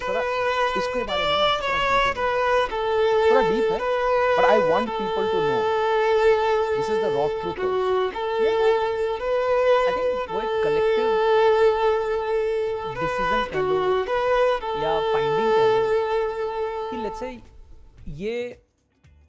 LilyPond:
\new Staff \with { instrumentName = "violin" } { \time 4/4 \tempo 4 = 111 b'2 d''4 cis''4 | b'4 a'2 b'4~ | b'4 a'2.~ | a'2 fis'4 a'4~ |
a'4 b'2 a'4~ | a'1 | b'4 fis'4 b'4 a'4~ | a'1 | }